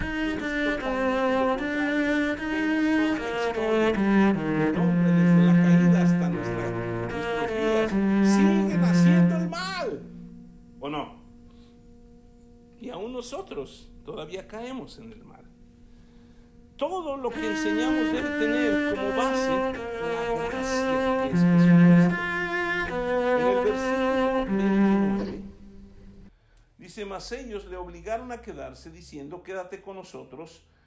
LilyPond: \new Staff \with { instrumentName = "cello" } { \time 4/4 \tempo 4 = 76 dis'8 d'8 c'4 d'4 dis'4 | ais8 a8 g8 dis8 f2 | ais,4 ais8 a8 g4 f4 | ais1~ |
ais1~ | ais2 dis'4 d'4 | c'4 ais4 c'4 f4 | f'4 b4 c'4 g4 | }